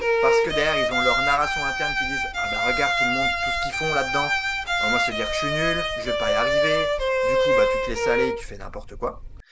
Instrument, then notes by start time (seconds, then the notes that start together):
violin
0.00 A#4
0.49 D#5
0.91 F5
1.41 G5
2.33 F5
3.72 G5
4.66 F5
5.10 D#5
6.05 D5
6.98 C5
7.94 A#4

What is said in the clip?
parce que derrière ils ont leur narration interne qui disent ah bah regarde tout le monde tout ce qu'ils font là-dedans moi, se dire que je suis nul, je vais pas y arriver. Du coup, bah, tu te laisses aller, tu fais n'importe quoi.